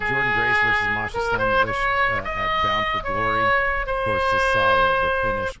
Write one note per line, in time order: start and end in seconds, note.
0.00 1.11 G#4
1.14 1.38 A#4
1.38 1.66 C5
1.66 2.21 C#5
2.24 3.03 D#5
3.03 3.86 C#5
3.86 5.52 C5